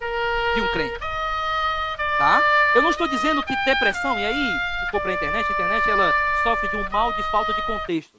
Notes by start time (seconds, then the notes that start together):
0.00 A#4
1.01 D#5
1.98 D5
2.96 D#5
3.46 G5
3.93 F5
4.93 D5
6.91 D#5